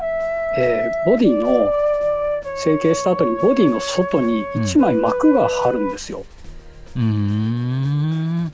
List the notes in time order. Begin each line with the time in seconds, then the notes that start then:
0.00 E5
1.22 D5
2.43 C#5
4.78 B4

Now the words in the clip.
えーボディの 成形した後にボディの外に1枚膜が張るんですよ。うーん。